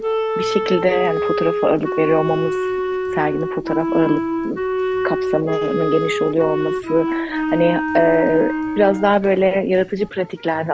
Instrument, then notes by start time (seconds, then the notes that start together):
clarinet
0.00 A4
0.87 G#4
1.82 F#4
3.63 E4
4.53 F#4
5.43 G#4
6.36 F#4
6.83 E4
7.28 D#4